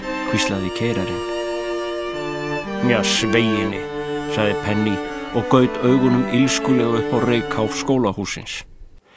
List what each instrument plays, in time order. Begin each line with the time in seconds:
0.00 cello C4, viola D#4, violin C5 A5
0.51 cello A#3, viola F4, violin D5 A#5
2.12 cello D3, violin A5
2.62 cello G3, viola A#3, violin G5
3.17 cello A3, viola E4, violin C#5
3.71 cello D3, viola D4, violin A4 F#5
4.78 cello D4
5.07 cello C#4
5.34 cello B3, violin B4
5.60 cello A3
5.85 cello G3, violin E5
6.36 cello A3, viola C#4, violin A4
6.87 cello D3, viola D4, violin F#5
7.44 viola C#4